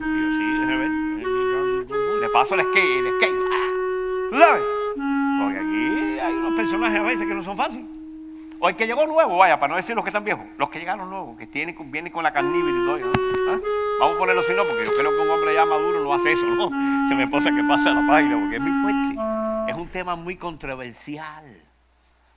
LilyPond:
\new Staff \with { instrumentName = "clarinet" } { \time 4/4 \tempo 4 = 97 dis'2 fis'4 gis'4 | fis'2. gis'4 | cis'4 dis'4 e'2 | dis'1~ |
dis'1 | f'4 fis'4 gis'4 ais'4 | gis'2 f'4 cis'4 | d'2 cis'4 a4 | }